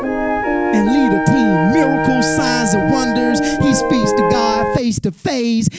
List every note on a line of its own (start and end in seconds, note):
0.00 0.41 C4
0.00 0.42 D#4
0.00 0.42 G#4
0.00 0.84 G#5
0.42 0.85 D4
0.42 0.83 F4
0.42 3.57 A#4
0.83 4.78 D#4
0.83 1.64 D#4
0.83 3.99 G5
1.64 2.75 D#3
2.79 3.27 D#4
3.27 3.58 D4
3.59 3.77 C4
3.59 4.78 C5
3.77 3.98 A#3
4.00 4.78 G#3
4.00 4.78 G#5